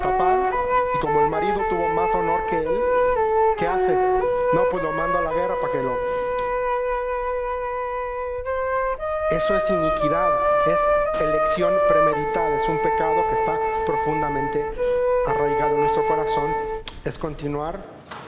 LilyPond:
\new Staff \with { instrumentName = "flute" } { \time 4/4 \tempo 4 = 114 fis'4 b'4 a'8 gis'8 a'4~ | a'4 b'4 a'8. gis'16 fis'4 | b'4 cis''4 b'2~ | b'1 |
c''4 dis''2 d''4~ | d''4 dis''4 d''4 a'4~ | a'1 | b'4 a'2. | }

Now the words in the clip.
tapar y como el marido tuvo más honor que él, ¿qué hace? No, pues lo mando a la guerra para que lo Eso es iniquidad, es elección premeditada, es un pecado que está profundamente arraigado en nuestro corazón, es continuar